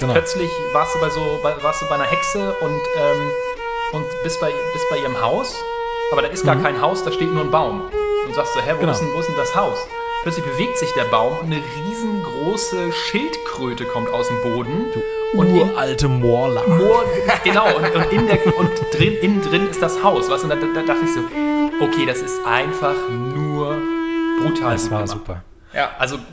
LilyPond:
\new Staff \with { instrumentName = "violin" } { \time 4/4 \tempo 4 = 76 b'2 cis''4 b'4~ | b'8 ais'8 b'2 ais'4 | fis'2 gis'8 ais'8 b'4~ | b'8 ais'8 b'4. ais'4.~ |
ais'4. b'4 a'4.~ | a'8 b'4. a'2~ | a'8 g'8 fis'4 e'4 d'8 e'8 | fis'2 e'2 | }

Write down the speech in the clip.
genau. plötzlich warst du bei so, bei, warst du bei einer Hexe und, ähm, und bist bei, bist bei ihrem Haus, aber da ist gar kein Haus, da steht nur ein Baum. Und sagst du, hä, wo, Genau. ist denn, wo ist denn das Haus? Plötzlich bewegt sich der Baum und eine riesengroße Schildkröte kommt aus dem Boden. Und Uralte Moorla. Moor, genau, und, und, in der, und drin, innen drin ist das Haus. Du? Und da, da dachte ich so, okay, das ist einfach nur brutal Das gut war gemacht. super. Ja. Also